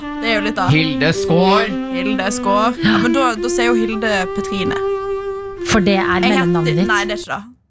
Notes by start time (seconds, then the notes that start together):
0.00 D4
0.55 C4
1.13 G3
1.67 C4
2.20 B3
2.77 E4
3.37 F4
3.90 G4
5.57 F4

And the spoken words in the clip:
det er jo litt av Hilde Skår! Hilde skår. Ja, men da, da sier jo Hilde Petrine. For det er mellomnavnet ditt? Nei, det er ikke det.